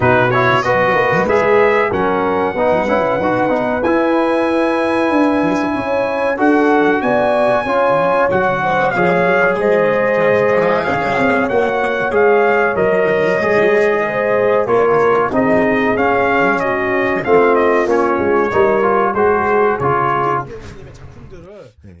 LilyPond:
<<
  \new Staff \with { instrumentName = "trumpet" } { \time 4/4 \tempo 4 = 94 b'8 cis''8 dis''4 e''4 fis''4~ | fis''2 gis''2~ | gis''2 fis''4 gis''4~ | gis''4 fis''4 f''4 dis''4~ |
dis''4 f''4 fis''4 f''4 | dis''2. cis''4 | dis''4 f''4 dis''4 f''8 dis''8 | cis''2 c''4 cis''4 | }
  \new Staff \with { instrumentName = "horn" } { \time 4/4 fis'4 b'2 ais'4 | b'1~ | b'4 cis''4 a'4 d''4 | cis''4. c''8 cis''4 c''4~ |
c''4 cis''2.~ | cis''2 c''4 ais'4 | gis'2 fis'4 f'4~ | f'4 ais'4 gis'2 | }
  \new Staff \with { instrumentName = "trombone" } { \time 4/4 dis'8 e'8 fis'4 gis'4 cis'4 | dis'8 e'8 fis'8 dis'8 e'2~ | e'2 fis'2 | f'4 fis'4 gis'2~ |
gis'2 fis'4 gis'4 | ais'4 gis'2 f'4 | dis'4 cis'2 c'4 | cis'4 dis'8 f'8 fis'4 f'4 | }
  \new Staff \with { instrumentName = "tuba" } { \time 4/4 b,4 b8 ais8 gis4 fis4 | b8 cis'8 dis'8 b8 e'2 | d'4 cis'4 d'4 b4 | cis'4 fis4 f8 fis8 gis4~ |
gis4 cis'8 c'8 ais4 gis4 | fis4 gis2 ais4 | c'4 cis'2 a4 | ais8 gis8 g4 gis4 cis4 | }
>>